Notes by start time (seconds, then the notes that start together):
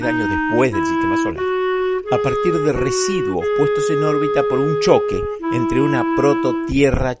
0.00 D#4
0.70 E4
1.34 F#4
2.03 G#4
2.72 F#4
3.37 G#4
5.39 E4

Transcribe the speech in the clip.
de años después del Sistema Solar, a partir de residuos puestos en órbita por un choque entre una proto-Tierra